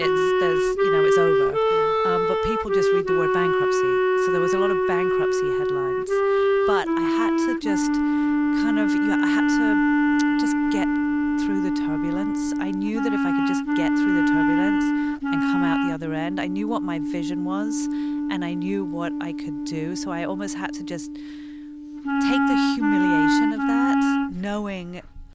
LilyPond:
\new Staff \with { instrumentName = "clarinet" } { \time 4/4 \tempo 4 = 79 fis'4 g'4 a'4. g'8 | fis'1 | g'4 e'4 d'2~ | d'1~ |
d'4 cis'4 d'2 | cis'4 d'2.~ | d'1~ | d'4 cis'4 d'4 cis'4 | }